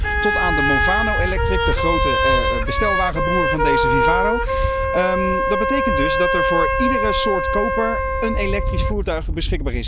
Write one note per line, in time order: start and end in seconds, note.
0.02 1.35 G#4
1.35 1.76 A#4
1.76 2.65 C5
2.66 3.11 C#5
3.15 3.57 C5
3.57 4.47 A#4
4.47 8.93 C5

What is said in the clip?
Tot aan de Movano Electric. De grote eh, bestelwagenbroer van deze Vivaro. Ehm, dat betekent dus dat er voor iedere soort koper een elektrisch voertuig beschikbaar is